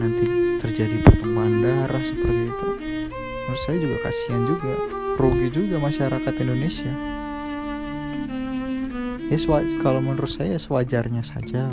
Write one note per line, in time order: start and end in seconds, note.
0.00 0.61 F4
0.62 1.22 D#4
1.22 1.84 F4
1.86 2.16 D#4
2.16 2.46 F4
2.47 2.78 G4
2.79 3.09 D#4
3.10 3.71 C5
3.71 4.29 A#4
4.29 4.59 G4
4.59 4.90 G#4
4.91 5.20 G4
5.20 5.50 F4
5.51 6.74 D#4
6.75 8.28 D4
8.28 8.89 C4
8.90 9.19 B3
9.19 10.41 E4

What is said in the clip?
nanti terjadi pertumpahan darah seperti itu menurut saya juga kasihan juga rugi juga masyarakat Indonesia. Ya kalau menurut saya sewajarnya saja